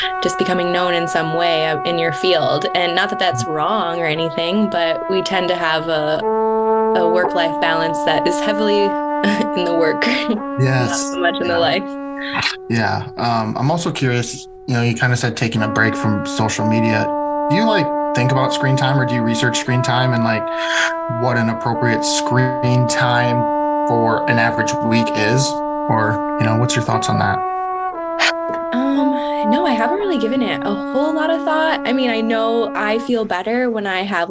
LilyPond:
\new Staff \with { instrumentName = "trombone" } { \time 4/4 \tempo 4 = 58 fis'1 | e'2 a4 d'4~ | d'2 cis'2 | fis'2. cis'4 |
d'2. e'4~ | e'4 d'2.~ | d'2 fis'4 e'4 | d'4 cis'2. | }